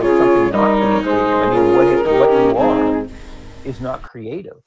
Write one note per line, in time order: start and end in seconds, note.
0.00 0.52 C#3
0.00 0.51 F4
0.00 0.51 G#4
0.00 0.51 C#5
0.51 1.03 G3
0.51 1.51 D#4
0.51 1.03 A#4
0.51 0.76 D#5
0.78 1.04 C#5
1.03 1.51 G#3
1.03 2.06 G#4
1.03 1.54 C5
1.51 2.02 C#3
1.51 2.02 F4
1.51 2.56 A#4
2.04 2.55 D#3
2.04 2.29 D#4
2.04 2.55 G4
2.29 2.54 C#4
2.55 3.08 G#2
2.55 3.06 C4
2.55 3.06 D#4
2.55 3.07 G#4